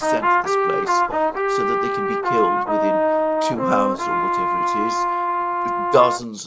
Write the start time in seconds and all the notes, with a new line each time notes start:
0.01 D#4
0.22 F4
0.44 G4
0.86 F4
1.11 D#4
1.35 G4
2.23 F4
2.67 D#4
3.56 C4
3.98 F4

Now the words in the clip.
sent to this place so that they can be killed within two hours or whatever it is? Dozens